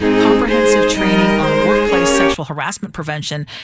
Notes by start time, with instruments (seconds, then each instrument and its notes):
0.00 cello G#2, viola C4, violin D#4 G#4
0.47 cello G#3, viola D#4, violin G#4 C5
0.94 cello G3, violin A#4 D#5
1.40 cello G#3, violin C5
1.67 violin G#4
1.88 cello A#3, viola C#4, violin C#5
2.12 violin G4